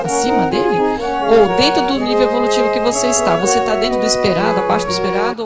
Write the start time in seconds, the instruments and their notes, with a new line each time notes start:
0.00 tuba A#3, saxophone C#4, violin A#4, flute F#5
0.25 tuba C4, saxophone D#4
0.49 tuba C#4, saxophone F4, violin G#4, flute G#5
0.74 tuba C4, saxophone D#4
0.97 tuba A#3, saxophone C#4, violin C#5, flute F#5
1.20 tuba G#3, flute F5
1.45 tuba F#3, saxophone A#4, flute F#5
1.95 tuba G#3, saxophone G#4, flute D#5
2.09 violin C5
2.91 tuba C#4, violin C#5, flute E5
3.17 tuba B3
3.38 tuba A#3, saxophone F#4, flute F#5
3.65 flute E5
3.89 tuba B3, violin B4, flute D#5
4.35 tuba F3, saxophone G#4, flute C#5
4.86 tuba F#3, saxophone F#4, violin A#4